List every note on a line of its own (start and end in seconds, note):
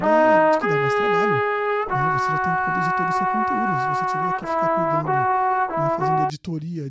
0.01 0.61 D#4
0.61 1.87 G#4
1.89 4.42 F#4
4.42 5.05 E4
5.06 5.69 F#4
5.69 6.00 E4
6.00 6.30 F#4